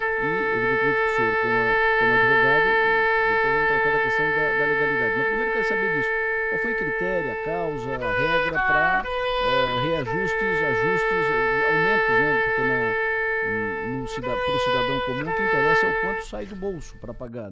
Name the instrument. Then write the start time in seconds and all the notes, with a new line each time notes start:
oboe
0.00 A4
8.00 B4
8.54 F#4
9.03 B4
10.05 A4
14.22 B4
15.25 A4